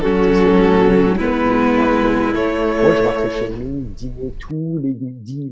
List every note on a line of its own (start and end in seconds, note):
0.00 1.19 F#3
0.00 1.19 C#4
0.00 1.15 F#4
0.00 1.15 A4
1.15 2.35 G#3
1.15 2.32 B3
1.15 3.46 E4
1.15 2.34 B4
2.32 3.48 A3
2.32 3.51 A3
2.32 3.50 C#5